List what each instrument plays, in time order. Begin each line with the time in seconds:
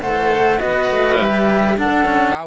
0.00 cello A3 A4, oboe C5, flute F#5
0.58 cello B3 F#4, oboe B4, flute D#5
0.90 cello A3
1.17 cello G3 G4, flute E5
1.77 cello D4, oboe A4, flute F#5
2.05 cello C#4